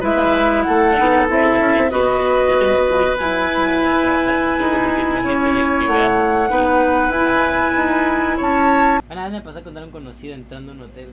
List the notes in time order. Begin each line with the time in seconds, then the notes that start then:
0.00 G#3 E4 B4 E5
0.62 A3 A4 F#5
0.96 B3 D#4
1.28 C4 E4 E5
1.59 C#4
1.76 C4
1.90 B3 F#4 B4 D#5
3.18 E4 G#5
4.59 D#4
5.23 C#4 C#5
5.86 A3 F#5
6.49 B3 D#4 B4
7.08 E4 G#5
7.16 E4
7.76 D#4
8.37 C#4 C#5 A5